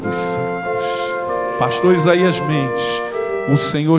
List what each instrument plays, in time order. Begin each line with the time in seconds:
0.00 tuba F3, trombone C4, horn A4, trumpet F5
0.63 tuba A3, trombone F4, horn C5
1.26 tuba A#3, trumpet D5
1.55 horn A#4
1.86 tuba F3, trumpet C5
2.18 horn A4
2.49 tuba A#3, horn A#4, trumpet D5
3.10 tuba A3, trombone G4, trumpet E5
3.27 tuba G3